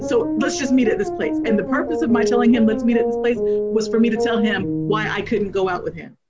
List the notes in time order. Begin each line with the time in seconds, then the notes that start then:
0.00 C#4
0.20 D#4
0.40 F4
0.60 C#4
0.85 F#4
1.04 F4
1.22 D#4
1.45 C#4
1.66 C4
1.87 A#3
2.08 G#3
2.52 C#4
2.70 C4
2.91 A#3
3.34 G#3
4.15 A#3
4.59 D#3